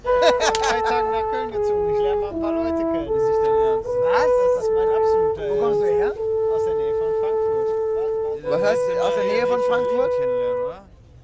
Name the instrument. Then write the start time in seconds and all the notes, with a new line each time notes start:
horn
0.04 B4
0.39 A4
1.51 G#4
2.31 E4
3.06 A4
3.84 B4
4.59 A4
5.37 G#4
6.15 A4
8.43 B4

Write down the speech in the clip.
Vor drei Tagen nach Köln gezogen. Ich lerne mal ein paar Leute kennen. Ist nicht dein Ernst? Was? Das ist mein absoluter Wo kommst du Ernst. her? Aus der Nähe von Frankfurt. Was heißt, Willst du aus der mal Nähe von Frankfurt? kennenlernen, oder?